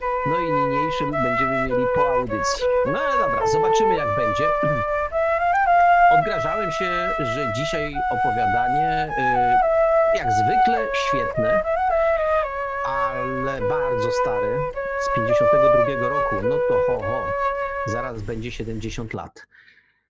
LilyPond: \new Staff \with { instrumentName = "flute" } { \time 4/4 \tempo 4 = 106 b'2 e''4 b'4 | cis''8 b'8 cis''4 a'4 d''4~ | d''4 e''8 f''16 g''16 f''4 e''4~ | e''2 fis''2 |
gis''8 fis''8 e''4 fis''4 cis''4 | dis''8 e''16 fis''16 e''8 dis''8 cis''2 | b'2 cis''4 d''4 | cis''4 b'4 cis''2 | }